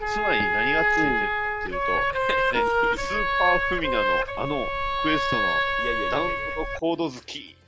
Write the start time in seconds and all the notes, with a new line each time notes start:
0.00 G#4
1.71 C#5
2.13 C5
2.53 A#4
2.97 C#5
3.83 C5
4.27 C#5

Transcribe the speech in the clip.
つまり何がついてるかっていうと、ね、スーパーフミナのあのクエストのいやいやいダウンやいやいやロードコード好き。